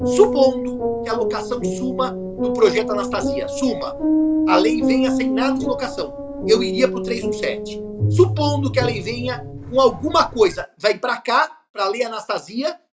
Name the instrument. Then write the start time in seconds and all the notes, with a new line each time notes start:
tuba
0.00 B3
0.79 A#3
1.19 G#3
1.61 F#3
2.37 B3
3.22 C#4
3.99 D#4
4.80 C4
5.63 C#4
6.41 F#3
7.21 G#3
7.99 G#2
8.80 C#3